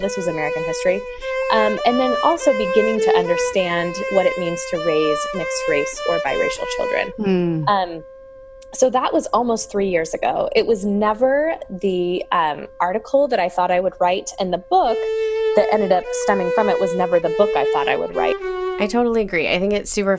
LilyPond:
\new Staff \with { instrumentName = "violin" } { \time 4/4 \tempo 4 = 101 b'2 c''4 d''4 | c''4 a'8 b'8 c''2 | d''4 c''4 d''8 c''8 b'4 | c''1~ |
c''1~ | c''1~ | c''4 a'2 b'4~ | b'4 a'4. g'8 fis'4 | }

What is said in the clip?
This was American history. Um, and then also beginning to understand what it means to raise mixed race or biracial children. Mm. Um, so that was almost three years ago. It was never the um, article that I thought I would write, and the book that ended up stemming from it was never the book I thought I would write. I totally agree. I think it's super